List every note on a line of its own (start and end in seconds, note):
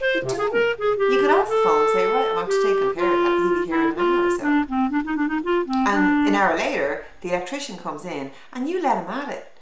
0.00 0.22 C5
0.22 0.35 C3
0.37 0.49 G#4
0.51 0.76 A#4
0.78 0.96 G#4
0.96 1.46 G4
1.48 2.45 A4
2.45 2.95 G4
2.96 3.68 F4
3.68 3.92 E4
3.95 4.40 F4
4.40 4.64 D4
4.68 4.89 C4
4.89 5.02 D4
5.04 5.15 D#4
5.15 5.27 D4
5.27 5.39 D#4
5.43 5.65 F4
5.65 5.89 C4
5.91 6.40 D4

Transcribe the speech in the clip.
You don't. You get off the phone and say, right, I'm actually taking care of that. He'll be here in an hour or so. And an hour later, the electrician comes in and you let him at it.